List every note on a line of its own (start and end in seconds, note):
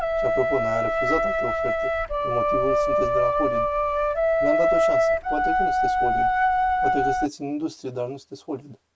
0.00 2.07 E5
2.09 4.15 D5
4.15 5.18 E5
5.22 7.26 F#5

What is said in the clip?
Și apropo, noi am refuzat alte oferte pe motivul sunteți de la Hollywood. Și le-am dat o șansă. Poate că nu sunteți Hollywood. Poate că sunteți în industrie, dar nu sunteți Hollywood.